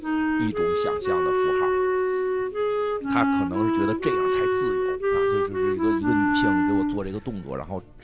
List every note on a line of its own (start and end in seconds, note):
0.00 0.50 D#4
0.51 1.01 G#4
1.01 2.51 F#4
2.51 3.00 G#4
3.00 3.50 C#4
3.50 3.99 E4
3.99 4.99 F#4
4.99 5.49 G4
5.51 5.75 F#4
5.75 6.00 E4
6.00 7.00 D4